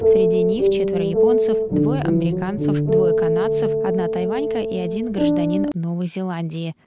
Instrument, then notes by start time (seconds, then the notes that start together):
tuba
0.00 A3
0.58 G3
1.13 A3
1.70 D3
2.04 E3
2.30 F#3
2.57 D3
2.85 A3
5.17 D4